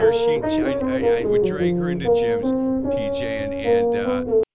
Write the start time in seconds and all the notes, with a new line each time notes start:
0.00 A#3
0.42 D#4
0.64 C#4
0.80 C4
1.02 A#3
1.23 G#3
1.41 F#3
1.58 F3
2.04 A#3
2.42 C4
2.84 C#4
3.64 A#3
4.04 B3
4.27 A3